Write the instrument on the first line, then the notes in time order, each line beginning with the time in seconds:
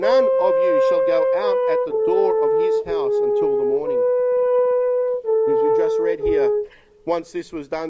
horn
0.00 C5
1.40 B4
1.90 A4
2.86 G#4
3.84 B4
5.24 A4
6.19 G#4